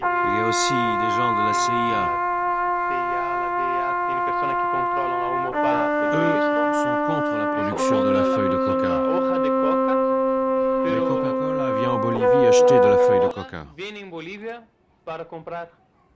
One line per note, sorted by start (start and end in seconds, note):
0.02 5.53 F4
5.53 7.75 D4
7.77 12.19 C4
12.19 13.30 B3